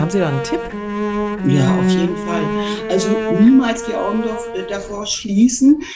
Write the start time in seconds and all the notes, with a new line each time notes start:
0.00 A#3
0.71 G#3
1.38 F#3
2.07 G#3
2.77 A3
3.48 A#3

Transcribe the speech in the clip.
Haben Sie da einen Tipp? Ja, auf jeden Fall. Also niemals die Augen äh, davor schließen.